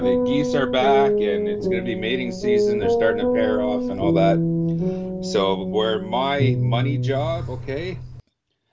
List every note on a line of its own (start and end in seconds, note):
0.00 0.79 B3
0.79 1.59 G#3
1.63 2.41 F#3
2.41 2.81 G#3
2.82 3.20 A#3
3.20 4.00 B3
4.00 4.79 E3
4.79 6.38 F#3
6.38 7.19 B2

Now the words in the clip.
The geese are back and it's going to be mating season. They're starting to pair off and all that. So, where my money job, okay.